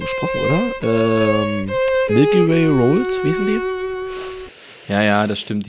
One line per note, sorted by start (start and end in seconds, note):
0.00 0.81 C5
0.82 1.65 C#5
1.68 2.08 C5
2.08 2.49 G#4
2.49 4.47 F#4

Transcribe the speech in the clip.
gesprochen, oder? Ähm, Milky Way Rolls, wie hießen die? Ja, ja, das stimmt.